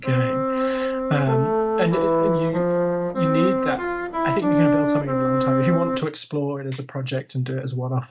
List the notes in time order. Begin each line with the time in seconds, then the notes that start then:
0.03 C4
1.26 A3
1.90 E3
2.52 F3
3.13 C4
3.77 F4
4.13 E4
4.41 D4
5.06 C4